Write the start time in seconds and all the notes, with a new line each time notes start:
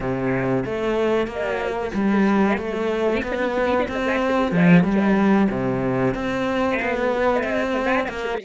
0.00 C3
0.65 A3
1.27 A#3
1.94 G3
2.57 A3
3.23 B3
3.88 C4
4.51 F3
4.83 G3
5.50 C3
6.14 C4
6.82 B3
7.43 C4
8.08 A#3